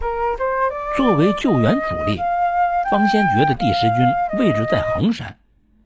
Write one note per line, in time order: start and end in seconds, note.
0.01 0.37 A#4
0.38 0.69 C5
0.69 1.41 D5
1.43 2.14 D#5
2.17 2.83 F5
2.83 3.55 G5
3.58 4.28 F5
4.28 5.00 D#5